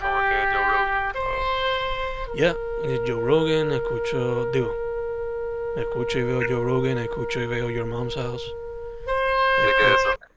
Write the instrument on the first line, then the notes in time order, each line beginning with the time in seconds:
oboe
0.00 G4
1.14 C5
2.27 A#4
9.06 C5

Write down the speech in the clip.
como que Joe Rogan. Oh, yeah, eh, Joe Rogan, escucho, digo, escucho y veo Joe Rogan, escucho y veo Your Mom's House. ¿De qué es eso?